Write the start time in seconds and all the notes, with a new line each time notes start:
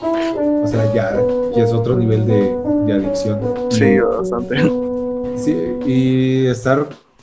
0.02 E4
0.36 D4
0.75 C#4
1.14 B3
1.52 A#3
1.91 F#3
2.28 B3
2.64 D4
3.03 C#4
3.42 B3
3.80 A#3
4.17 F#3
4.55 B3